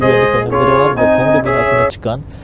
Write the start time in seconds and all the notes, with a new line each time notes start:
0.00 G#3 G#4 C5 D#5
0.49 C#4 F4 G#4 C#5
0.95 C4 D#4 D#5 G#5
1.43 C#4 G#4 C#5 E5